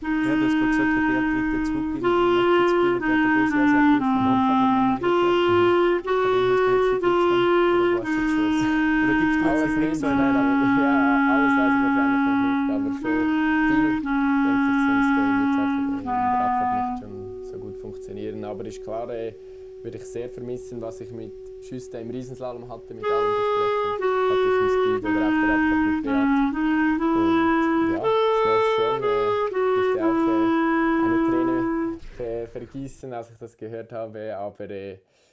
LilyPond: \new Staff \with { instrumentName = "clarinet" } { \time 4/4 \tempo 4 = 60 dis'2 f'4 dis'8 d'8 | c'4 f'4 fis'4 f'4 | dis'2 cis'2~ | cis'4 dis'4 cis'2 |
b4 fis'2.~ | fis'2. gis'4 | fis'4 dis'4 cis'8 dis'8 e'4 | a'4 gis'8 fis'8 e'2 | }